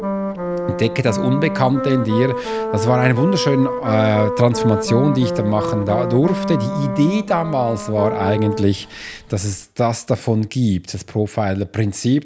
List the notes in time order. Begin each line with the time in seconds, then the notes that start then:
0.00 G3
0.35 F3
1.05 G3
1.73 C4
2.08 B3
2.44 A3
3.13 B3
3.82 C4
4.12 B3
4.51 A3
4.85 G3
5.18 F3
5.53 E3
5.85 F3
6.21 G3
7.26 G#3
7.95 A3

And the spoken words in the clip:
Entdecke das Unbekannte in dir. Das war eine wunderschöne äh, Transformation, die ich dann machen da durfte. Die Idee damals war eigentlich, dass es das davon gibt, das Profiler-Prinzip.